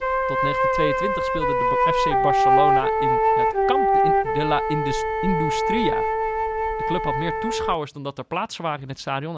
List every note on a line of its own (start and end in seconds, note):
0.00 1.40 C5
1.40 2.10 B4
2.10 2.80 G4
2.81 3.52 A4
3.53 4.24 G4
4.24 7.75 A4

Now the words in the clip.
Tot 1922 speelde de FC Barcelona in het Camp de, la Indus- Industria. De club had meer toeschouwers dan dat er plaatsen waren in het stadion.